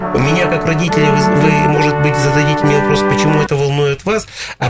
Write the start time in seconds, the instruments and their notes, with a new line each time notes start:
0.00 cello D3, trombone F#3, trumpet A3, flute D4
0.87 cello F#3, trombone A3, trumpet D4, flute A4
1.73 cello D3, trombone D4, trumpet F#4
2.59 cello G3, trumpet G4, flute B4
3.27 trumpet F#4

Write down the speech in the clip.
меня как родителя, вы, вы, может быть, зададите мне вопрос, почему это волнует вас, а